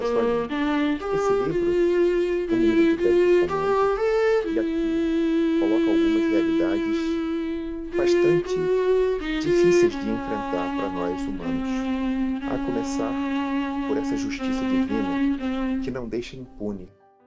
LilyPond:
\new Staff \with { instrumentName = "viola" } { \time 4/4 \tempo 4 = 121 ais4 d'4 g'4 f'4~ | f'4 e'4 f'4 g'4 | a'4 e'2.~ | e'1 |
f'4 fis'4. dis'8 f'4 | cis'2. c'4~ | c'4 cis'2.~ | cis'4 c'4 cis'4 c'4 | }